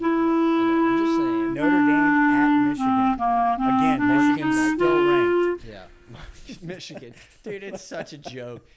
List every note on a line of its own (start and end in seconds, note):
0.00 1.57 E4
1.57 2.76 D4
2.76 3.16 C4
3.17 3.57 A#3
3.57 3.97 C4
3.97 4.37 D4
4.38 4.77 D#4
4.77 5.57 F4